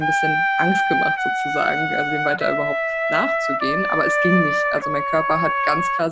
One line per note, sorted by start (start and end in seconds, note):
0.00 1.17 G5
1.17 2.37 F#5
2.39 3.59 E5
3.59 4.79 D5
4.81 5.99 C#5